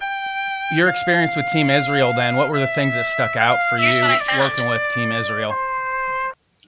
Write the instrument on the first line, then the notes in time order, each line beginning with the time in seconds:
trumpet
0.00 G5
0.85 F5
2.52 E5
3.39 F5
3.78 E5
4.19 D5
5.48 C5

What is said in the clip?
Your experience with Team Israel, then, what were the things that stuck out for Here's you working with Team Israel?